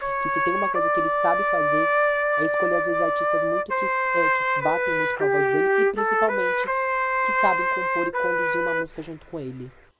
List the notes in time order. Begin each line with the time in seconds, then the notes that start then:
0.00 C#5
0.74 D5
3.69 C5
4.61 B4
5.20 G4
5.96 A4
6.28 B4
6.66 C5
8.13 B4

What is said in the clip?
que se tem uma coisa que ele sabe fazer é escolher às vezes artistas muito que, é, que batem muito com a voz dele e principalmente que sabem compor e conduzir uma música junto com ele.